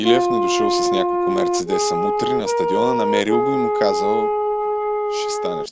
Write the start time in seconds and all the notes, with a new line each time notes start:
0.00 F4
1.64 G#4
2.42 A#4
3.24 G#4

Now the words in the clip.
Илиев не дошъл с няколко Мерцедеса мутри на стадиона, намерил го и му казал ще станеш